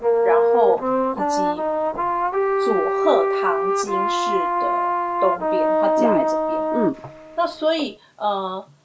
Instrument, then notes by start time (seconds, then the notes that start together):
trombone
0.00 A#3
0.77 C4
1.18 D4
1.56 D#4
1.96 F4
2.32 G4
3.86 F4
5.39 D#4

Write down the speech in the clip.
然后以及佐贺唐津市的。东边，它夹在这边。嗯，那所以呃，